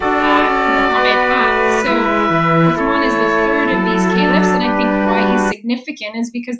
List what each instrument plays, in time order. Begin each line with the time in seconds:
0.00 cello D4, saxophone F#4, trumpet A4, oboe D5
0.45 cello C#4
0.92 cello B3, trumpet B4
1.38 cello A3
1.82 cello G#3, saxophone E4, oboe E5
2.29 cello E3
2.75 cello A3, trumpet A4, oboe C#5
3.69 cello F#3, oboe A4
4.16 saxophone D4
4.61 cello G3, trumpet G4, oboe B4
5.07 trumpet F#4